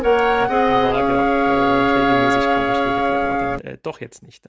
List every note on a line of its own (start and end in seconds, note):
0.00 0.48 A#3
0.00 0.46 A#4
0.00 0.48 C#5
0.00 0.93 F#5
0.48 0.93 C4
0.48 3.59 G#4
0.48 0.94 D#5
0.93 3.58 C#4
0.93 3.59 C#5
0.93 3.58 F5